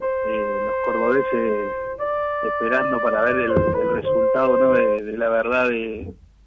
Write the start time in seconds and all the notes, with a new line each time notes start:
0.00 C5
1.99 D5
3.49 C5
3.73 B4
4.03 C5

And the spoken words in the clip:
los cordobeses esperando para ver el, resultado no de, la verdad de,